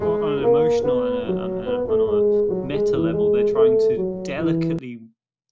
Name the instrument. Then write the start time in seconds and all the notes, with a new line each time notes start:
tuba
0.00 G#3
0.42 A#3
0.83 B3
1.27 F#3
1.66 B3
1.87 A3
2.06 G#3
2.49 F#3
2.72 G#3
2.94 E3
3.12 G#3
3.54 A3
3.96 F#3
4.38 E3